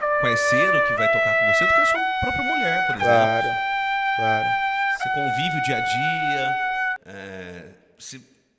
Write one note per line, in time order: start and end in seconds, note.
0.00 0.97 D5
0.97 1.95 E5
1.95 2.95 F#5
2.99 4.99 G5
4.99 6.96 F#5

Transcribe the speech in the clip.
parceiro que vai tocar com você do que a sua própria mulher, por exemplo. Claro, claro. Você convive o dia a dia. É, se